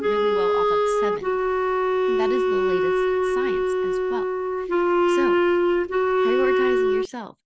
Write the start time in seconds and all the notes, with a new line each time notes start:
0.00 G#4
1.21 F#4
4.68 F4
5.89 F#4